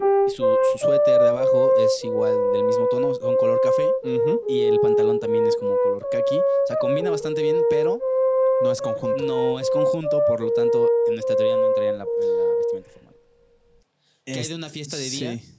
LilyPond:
\new Staff \with { instrumentName = "horn" } { \time 4/4 \tempo 4 = 150 g'4 c''4 d''4. c''8~ | c''4 b'2. | c''2 ais'4 gis'4~ | gis'4 ais'4 b'4 cis''4~ |
cis''8. dis''16 cis''8 gis'8 ais'2 | c''2 cis''8 c''8 ais'4 | c''4 d''4 ais'2 | c''2 ais'2 | }